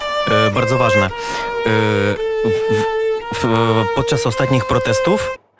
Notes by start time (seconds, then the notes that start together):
0.00 D5
0.54 C5
1.08 A#4
2.16 A4
3.20 A#4
4.30 C5